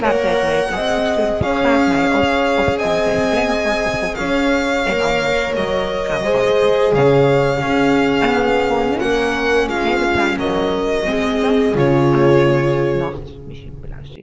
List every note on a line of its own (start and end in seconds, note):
0.00 0.73 A#3
0.00 0.69 A#4
0.00 0.70 C#5
0.00 1.41 F#5
0.71 1.41 C4
0.71 4.85 G#4
0.71 1.43 D#5
1.41 2.77 C#4
1.41 2.78 C#5
1.41 2.78 F5
2.77 4.15 C4
2.77 4.16 D#5
2.77 4.14 G#5
4.14 4.86 C#4
4.14 6.23 C#5
4.14 5.52 F5
4.87 5.55 A#3
4.87 6.24 A#4
5.55 6.23 F#3
5.55 6.94 D#5
6.23 6.92 G#3
6.23 7.57 G#4
6.23 6.92 C5
6.92 7.61 C#3
6.92 7.61 C#5
6.92 8.99 F5
7.57 11.02 C#4
7.57 8.29 C#4
7.57 9.00 G#4
8.29 8.98 B3
8.99 9.67 A#3
8.99 9.67 A#4
8.99 9.68 F#5
9.67 10.36 G#3
9.67 10.36 F4
9.67 10.37 F5
10.37 11.06 F#3
10.37 11.08 A#4
10.37 11.76 D#5
11.05 11.74 G#3
11.05 11.74 C4
11.05 13.15 G#4
11.74 13.12 C#3
11.74 13.12 F4
11.74 13.15 C#5